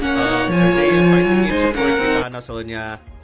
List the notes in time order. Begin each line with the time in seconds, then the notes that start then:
0.00 A#3 C#4 C#5 F#5
0.25 D#4
0.48 F3 F4 G#5
0.72 A#3
0.90 F3
1.24 F#3
1.47 G#3 D#4 C5
1.73 A#3 C#4 A#4 F#5
1.98 C4 D#4